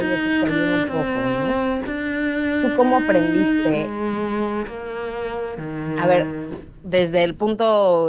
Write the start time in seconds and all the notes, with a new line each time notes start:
0.00 D#4
0.49 D4
0.87 C4
1.86 D4
2.80 D#4
3.72 G#3
4.66 A#3
5.57 D#3